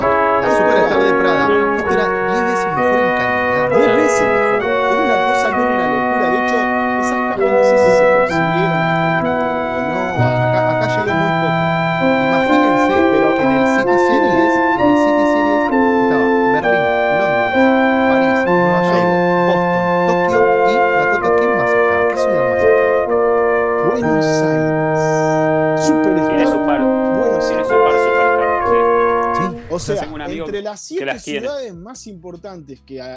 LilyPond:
<<
  \new Staff \with { instrumentName = "trumpet" } { \time 4/4 \tempo 4 = 65 cis''2. dis''4 | e''4 fis''4 dis''2 | e''4 g''4 fis''2 | g''2. a''4 |
ais''4 a''4 g''2 | a''2 f''4 d''4 | dis''4 d''4 g''2~ | g''2 f''8. dis''16 cis''4 | }
  \new Staff \with { instrumentName = "horn" } { \time 4/4 gis'4 fis'8 gis'8 ais'4 b'4~ | b'4 cis''4 b'2~ | b'1~ | b'4 c''2. |
d''4 a'4 d''4 c''4~ | c''2. ais'4 | c''4 ais'2.~ | ais'4 c''2 ais'4 | }
  \new Staff \with { instrumentName = "trombone" } { \time 4/4 e'8 dis'8 cis'4 fis'2 | gis'4 fis'2. | b4 e'2 dis'4 | e'4. f'8 g'8 e'8 f'4~ |
f'2. e'4 | f'1~ | f'2 dis'2~ | dis'2 f'2 | }
  \new Staff \with { instrumentName = "tuba" } { \time 4/4 cis'8 b8 ais8 gis8 fis4 b4 | ais8 gis8 ais4 b2 | g8 fis8 e4 b4 b,4 | e4 c'8 d'8 e'8 c'8 f'8 e'8 |
d'4 c'4 ais4 c'4 | f2 a4 ais4~ | ais8 a8 ais4 dis2 | dis'8 d'8 c'8 ais8 a4 ais4 | }
>>